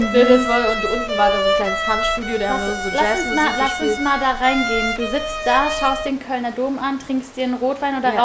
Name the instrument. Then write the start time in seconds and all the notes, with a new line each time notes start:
violin
0.00 E5
1.08 D5
1.64 E5
2.21 F#5
4.42 F5
4.99 D#5